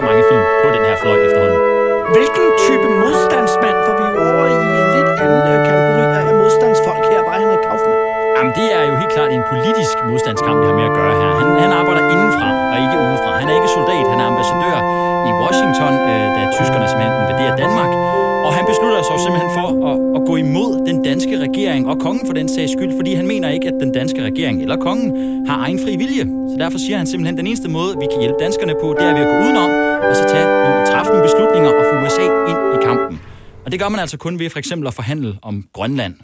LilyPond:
<<
  \new Staff \with { instrumentName = "trumpet" } { \time 4/4 \tempo 4 = 58 e''2 cis''4 d''4 | e''4 fis''4 e''2~ | e''2 d''4 f''4 | g''4 a''2 g''4~ |
g''4 a''2 g''4~ | g''1~ | g''1 | fis''4 g''4 e''2 | }
  \new Staff \with { instrumentName = "horn" } { \time 4/4 cis''4 b'4 a'2 | b'8 cis''8 d''4 cis''2~ | cis''2 a'2 | c''1~ |
c''1~ | c''1~ | c''2. a'4~ | a'4 b'4 a'4. g'8 | }
  \new Staff \with { instrumentName = "trombone" } { \time 4/4 a'4 e'2 fis'4 | g'4 a'2.~ | a'2 f'2 | e'4 f'2. |
e'4 f'2 e'4~ | e'1~ | e'1 | d'2. cis'4 | }
  \new Staff \with { instrumentName = "tuba" } { \time 4/4 a4 gis4 a8 g8 fis4 | e4 d4 a2~ | a2 d4 d'4 | c'8 ais8 a8 g8 f4 c'4 |
c4 f8 g8 a8 f8 c'4~ | c'1~ | c'2. cis'4 | d'4 g4 a2 | }
>>